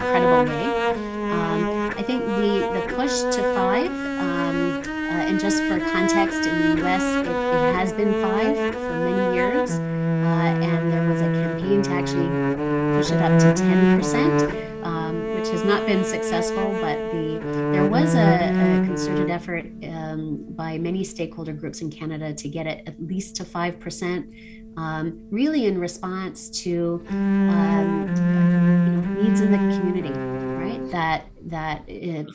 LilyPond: \new Staff \with { instrumentName = "cello" } { \time 4/4 \tempo 4 = 62 b8 ais8 gis4 ais4 b4 | cis'4 dis'4 e'8 dis'8 cis'8 b8 | a4 b4 e2 | cis4 d8 e8 fis8 d8 a4~ |
a2 d8 e8 fis8 d8 | a1~ | a1 | g4 f4 g4 c4 | }